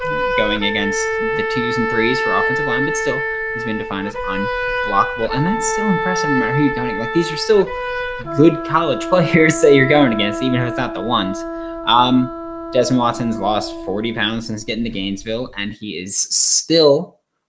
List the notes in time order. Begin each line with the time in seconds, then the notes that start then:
0.00 B4
0.60 A4
4.14 B4
5.28 A4
7.66 B4
8.24 E4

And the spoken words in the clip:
going against the twos and threes for offensive line, but still, he's been defined as unblockable. And that's still impressive no matter who you're going against. Like these are still good college players that you're going against, even if it's not the ones. Um, Desmond Watson's lost 40 pounds since getting to Gainesville, and he is still